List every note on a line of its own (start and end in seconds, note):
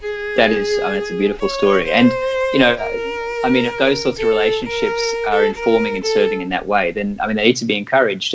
0.00 1.38 G#4
1.39 1.84 C#5
1.84 2.76 C5
2.76 4.15 A#4
4.17 4.63 A4
4.64 5.30 A#4
5.30 5.53 A4
5.55 6.01 A#4
6.01 6.47 A4